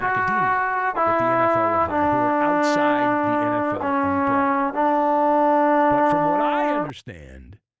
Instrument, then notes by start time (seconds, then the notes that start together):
trombone
0.00 F#4
0.95 E4
1.89 D4
3.82 C#4
4.73 D4